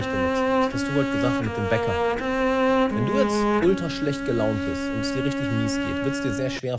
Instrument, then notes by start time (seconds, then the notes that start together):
cello
0.00 C4
0.71 C#4
1.44 A#3
2.19 C4
2.90 G#3
3.64 C#4